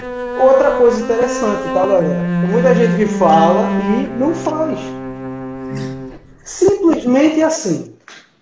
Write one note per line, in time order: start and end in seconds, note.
0.00 0.99 B3
0.99 1.98 C4
1.98 3.00 F3
3.02 4.04 G3
4.06 6.10 C3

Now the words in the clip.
Outra coisa interessante, tá, galera? Tem muita gente que fala e não faz. Simplesmente assim.